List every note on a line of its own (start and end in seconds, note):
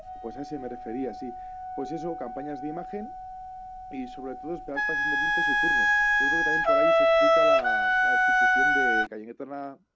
0.00 4.75 F#5
4.75 6.65 G#5
6.65 7.60 E5
7.62 9.05 F#5